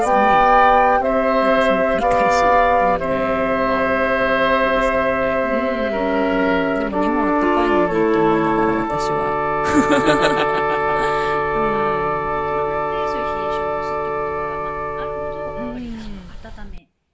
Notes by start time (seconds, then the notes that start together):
0.00 B3 G4 D5 G5
0.99 C4 C5 E5
1.99 B3 D5 F5
2.99 C4 C5 E5
5.92 C#4 A#4
6.91 D4 A4 D5
7.39 F4
7.87 A3 E4 C#5
8.88 D3 F#4 D5